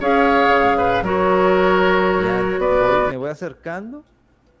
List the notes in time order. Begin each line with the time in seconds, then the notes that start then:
0.00 C#4 G#4 C#5 F5
0.48 C#3
0.77 B4
1.01 F#3 F#4 A#4 C#5
2.58 B3 B4 D5